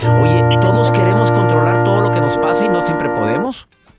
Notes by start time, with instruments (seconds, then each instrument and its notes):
0.00 tuba A#2, trombone D4, horn F4, trumpet A#4
2.33 tuba A#3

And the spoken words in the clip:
Oye, todos queremos controlar todo lo que nos pasa y no siempre podemos.